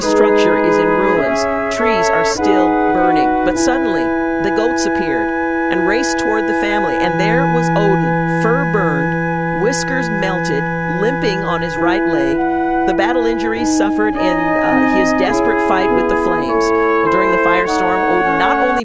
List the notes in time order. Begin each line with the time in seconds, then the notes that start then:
0.00 G#3 D#4 G#4 B4
1.15 C#4 E5
1.76 A4 C#5
2.34 D#4 G#4 B4 F#5
2.96 F#4
3.53 E4 G#5
7.04 E3
11.76 E4
12.35 F#5
12.94 G#5
13.55 D#4
14.10 C#4 D#4 D#5
14.70 C4
15.26 C#4 E4 G#4
15.89 B3
16.46 A3 C#5
17.06 C5
17.64 D#4 C#5 F#5
18.21 C#4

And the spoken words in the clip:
structure is in ruins. Trees are still burning. But suddenly, the goats appeared and raced toward the family, and there was Odin, fur burned, whiskers melted, limping on his right leg. The battle injuries suffered in uh, his desperate fight with the flames. Well, during the firestorm, Odin not only